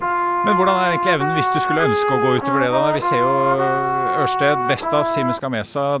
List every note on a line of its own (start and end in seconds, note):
0.01 1.19 F4
1.19 1.79 F#4
1.79 2.39 G#4
2.40 2.69 C#4
2.69 2.99 D#4
3.00 3.58 F4
3.58 4.78 F#4
4.82 5.39 E4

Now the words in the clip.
Men hvordan er egentlig evnen hvis du skulle ønske å gå utover det? da? Vi ser jo Ørsted, Vestas, Siemens Gamesa.